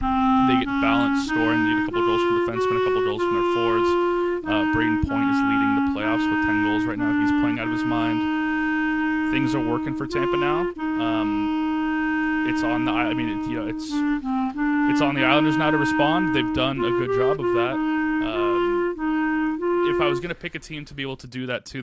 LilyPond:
\new Staff \with { instrumentName = "clarinet" } { \time 4/4 \tempo 4 = 95 c'4 cis'4 dis'4 f'4 | fis'4 f'2 dis'4 | cis'4. dis'4. d'4 | dis'1 |
f'4 dis'2.~ | dis'2 d'8 c'8 d'4 | dis'2~ dis'8 f'8 g'8 f'8 | dis'4 f'4 dis'4 f'4 | }